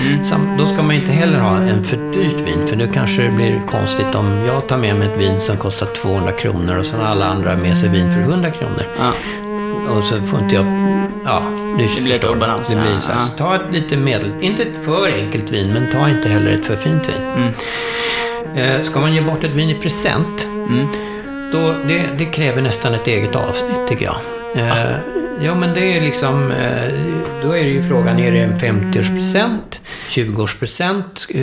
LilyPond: \new Staff \with { instrumentName = "cello" } { \time 4/4 \tempo 4 = 65 g4 fis4 d4 g4 | c'8 ais8 a4 ais4 dis4 | f4 ais4 gis4 g4 | gis4 ais4 dis2~ |
dis4 dis'4 c'4 ais4 | dis4 gis2 cis'4 | ais4 b4 ais4 b4~ | b4 ais4 f4 fis4 | }